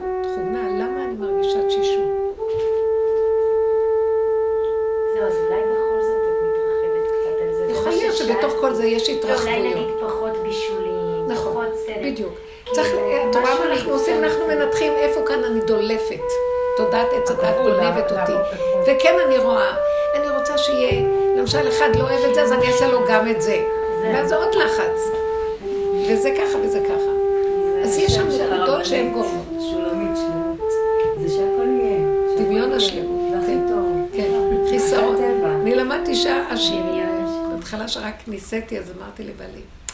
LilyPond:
\new Staff \with { instrumentName = "horn" } { \time 4/4 \tempo 4 = 51 fis'4 g'4 a'2~ | a'1~ | a'2~ a'8. b'4 a'16~ | a'4.~ a'16 b'4 c''8 d''8 c''16~ |
c''8. d''4 g'8 a'8 b'4 a'16~ | a'4.~ a'16 g'2~ g'16~ | g'8 f'8 e'4 a'8 g'4. | f'4 g'4. f'8 e'4 | }